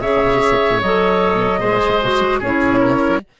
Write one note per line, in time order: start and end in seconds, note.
0.00 0.80 C#3
0.00 0.81 G#4
0.00 1.60 C#5
0.00 0.80 E5
0.81 1.62 F#3
0.81 1.59 A4
0.81 2.41 D#5
1.59 2.40 G#3
1.59 1.99 G#4
1.59 2.39 C5
2.02 2.42 F#4
2.39 3.19 C#4
2.39 3.19 E4
2.39 2.79 G#4
2.39 3.19 C#5
2.80 3.19 A#4